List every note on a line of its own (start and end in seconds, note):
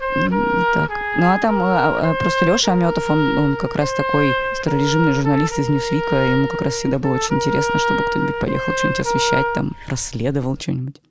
0.00 0.29 C5
0.30 0.88 A#4
0.88 1.47 G#4
1.47 2.02 A#4
2.02 2.60 C5
2.63 3.79 A#4
3.79 4.65 C5
4.65 5.23 A#4
5.23 5.49 A4
5.49 6.95 A#4
7.02 7.29 A4
7.29 8.46 A#4
8.47 9.04 C5
9.04 9.62 A#4